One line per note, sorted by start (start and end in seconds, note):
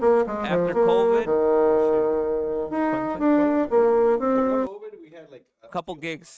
0.00 0.25 A#3
0.26 0.48 G#3
0.48 0.73 F3
0.73 1.22 A#3
1.25 2.70 D#3
2.70 3.19 D#4
3.19 3.68 D4
3.70 4.18 A#3
4.18 4.67 C4